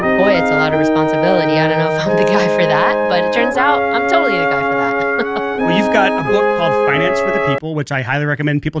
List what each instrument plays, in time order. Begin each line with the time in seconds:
0.00 tuba C4, trombone D#4, horn G4, trumpet D#5
0.33 horn G#4, trumpet F5
0.70 tuba D#4, horn A#4, trumpet G5
1.37 tuba D#3
2.04 tuba G#3, horn C5, trumpet G#5
3.36 tuba C#4
3.53 trombone C#4, horn G#4, trumpet F5
5.25 trumpet F#5
5.57 tuba C4, trombone D#4, trumpet G#5
6.25 tuba G#3, trombone G#4, horn C5
6.93 tuba C#4, horn C#5, trumpet E5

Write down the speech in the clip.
boy, it's a lot of responsibility. I don't know if I'm the guy for that, but it turns out I'm totally the guy for that. well, you've got a book called Finance for the People, which I highly recommend people